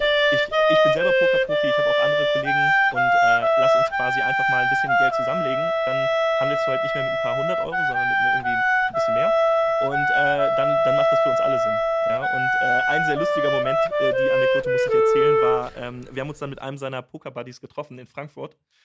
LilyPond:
\new Staff \with { instrumentName = "clarinet" } { \time 4/4 \tempo 4 = 123 d''4 dis''4 c''4 d''4~ | d''4 g''4 f''4 e''4 | g''2 f''8 e''4.~ | e''2.~ e''8. fis''16~ |
fis''16 g''4 fis''4 e''4.~ e''16~ | e''16 fis''4 e''2~ e''8.~ | e''4 fis''2 d''4 | e''8 d''8 c''4 b'8 a'4. | }